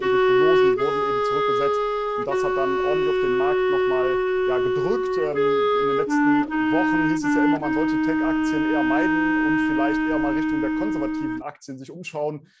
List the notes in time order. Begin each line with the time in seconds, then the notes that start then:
0.00 F#4
0.76 G#4
2.28 F#4
5.32 G#4
6.07 D4
6.47 D#4
7.20 D4
7.59 D#4